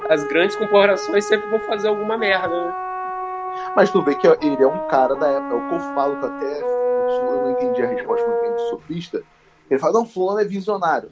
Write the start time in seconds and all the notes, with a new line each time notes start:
0.00 G#4
2.17 F#4
4.40 D#4
5.15 C#4
6.57 B3
8.05 A#3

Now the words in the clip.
as grandes corporações sempre vão fazer alguma merda, né? Mas tu vê que ele é um cara da época. É o que eu falo que até eu não entendi a resposta muito bem do surfista. Ele fala, não, fulano é visionário.